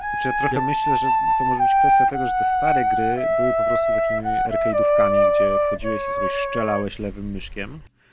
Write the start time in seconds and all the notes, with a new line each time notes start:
0.00 G#5
0.54 A5
1.58 G5
2.11 F#5
3.16 E5
4.22 F#5
4.49 E5
4.72 D5
5.82 C#5